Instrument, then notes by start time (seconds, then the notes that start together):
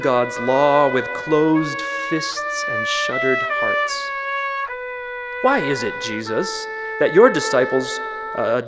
trumpet
0.00 B4
1.54 C#5
2.36 D5
3.12 E5
3.49 D5
3.88 C#5
4.68 B4
6.25 A4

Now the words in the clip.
God's law with closed fists and shuttered hearts. Why is it, Jesus, that your disciples uh,